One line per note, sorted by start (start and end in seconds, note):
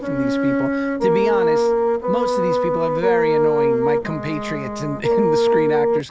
0.00 0.99 C#4
0.99 1.99 A#3
2.00 3.00 B3
3.00 4.00 A#3
4.04 5.02 G#3
5.02 6.00 A#3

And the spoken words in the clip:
from these people. To be honest, most of these people are very annoying, my compatriots in, in the Screen Actors